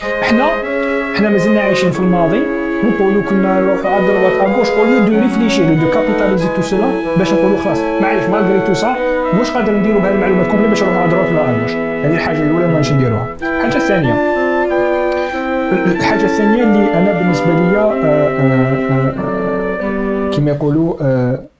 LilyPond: <<
  \new Staff \with { instrumentName = "trumpet" } { \time 4/4 \tempo 4 = 94 dis''4 e''4 dis''4 cis''4~ | cis''2 dis''4 f''4 | fis''2 gis''2~ | gis''4 fis''4. e''4.~ |
e''1~ | e''4 g''4 a''4 g''4~ | g''4 a''4 f''2 | e''2 d''2 | }
  \new Staff \with { instrumentName = "horn" } { \time 4/4 c''4 cis''4 c''4 gis'4~ | gis'4. ais'8 b'2 | cis''4 b'4. a'8 b'4 | cis''2 b'4 gis'4~ |
gis'1~ | gis'4 b'4 d''2 | c''8 ais'8 a'2 g'4~ | g'2 a'4 g'4 | }
  \new Staff \with { instrumentName = "viola" } { \time 4/4 gis'2~ gis'8 fis'8 e'4~ | e'2 fis'4 gis'4 | cis'4 dis'4 e'2~ | e'2 dis'4 b4~ |
b1~ | b4 e'4 f'2 | e'2 d'2 | c'2. b4 | }
  \new Staff \with { instrumentName = "bassoon" } { \time 4/4 gis4 cis'4 gis4 cis4~ | cis4 cis'4 b8 a8 gis4 | fis4 b8 a8 gis8 fis8 e4 | a2 b4 e4~ |
e1~ | e4 e'4 d'8 c'8 b4 | c'4 cis'4 d'4 b4 | c'2 fis4 g4 | }
>>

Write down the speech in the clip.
حنا حنا مازلنا عايشين في الماضي نقولوا كنا نروحوا à droite à gauche au lieu de réfléchir de capitaliser tout cela باش نقولوا خلاص معليش malgré tout ça واش قادر نديروا بهذه المعلومات complètes باش نروحوا à droite ولا à gauche هذه الحاجة الأولى ما نش نديروها. الحاجة الثانية الحاجة الثانية اللي أنا بالنسبة لي آه، آه، آه، كما يقولوا